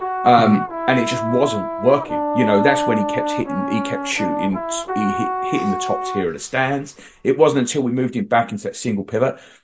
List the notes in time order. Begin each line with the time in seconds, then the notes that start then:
0.00 F#4
0.69 E4
2.07 D4
3.44 C#4
4.17 D4
4.53 E4
4.87 F#4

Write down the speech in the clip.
Um, And it just wasn't working. You know, that's when he kept hitting, he kept shooting, he hit, hitting the top tier of the stands. It wasn't until we moved him back into that single pivot.